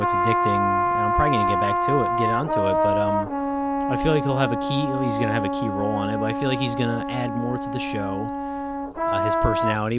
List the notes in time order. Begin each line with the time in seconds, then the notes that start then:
0.00 F4
2.46 D#4
3.26 C#4
8.96 E4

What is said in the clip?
it's addicting, and I'm probably gonna get back to it, get onto it. But um, I feel like he'll have a key. He's gonna have a key role on it, but I feel like he's gonna add more to the show. Uh, his personality,